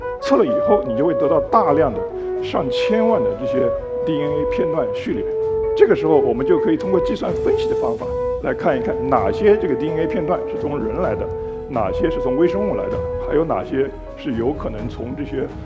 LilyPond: \new Staff \with { instrumentName = "horn" } { \time 4/4 \tempo 4 = 142 b'8 cis''8 d''4 cis''4. b'8~ | b'8 ais'8 fis'4 b'2 | cis''4 b'2. | a'2 gis'4 a'4 |
b'4 a'2 b'4 | a'1~ | a'1 | b'1 | }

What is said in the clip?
测了以后，你就会得到大量的上千万的这些 DNA 片段序列。这个时候，我们就可以通过计算分析的方法 来看一看哪些这个 DNA 片段是从人来的，哪些是从微生物来的，还有哪些是有可能从这些